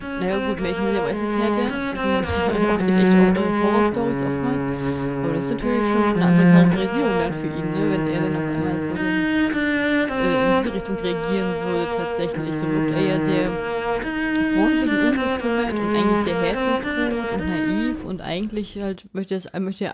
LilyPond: \new Staff \with { instrumentName = "cello" } { \time 4/4 \tempo 4 = 107 cis'8 c'8 ais4 gis4 cis'8 c'8 | ais8 gis8 fis4 gis4 cis4~ | cis2 gis4 f4 | ais4 dis2. |
dis'4 d'4 c'4 ais4~ | ais2 dis2 | ais4 dis'4. d'8 c'8 ais8 | gis4 ais8 c'8 d'8 ais8 dis'4 | }